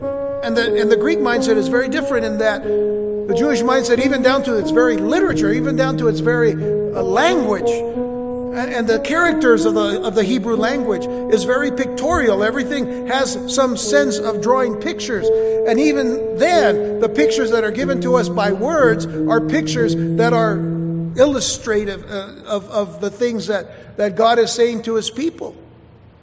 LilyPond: \new Staff \with { instrumentName = "tuba" } { \time 4/4 \tempo 4 = 91 cis'4 gis4 c'4 cis'4 | gis4 ais4 c'8 cis'8 dis'4 | dis2 gis8 ais8 b8 ais8 | b4. cis'8 dis'8 e'8 fis'8 fis8 |
b1~ | b4 gis2 a4~ | a4 gis4 a4 f4 | fis8 e8 dis4 e2 | }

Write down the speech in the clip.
and the, and the Greek mindset is very different in that the Jewish mindset, even down to its very literature, even down to its very uh, language, and the characters of the, of the Hebrew language is very pictorial. Everything has some sense of drawing pictures. And even then, the pictures that are given to us by words are pictures that are illustrative uh, of, of the things that, that God is saying to his people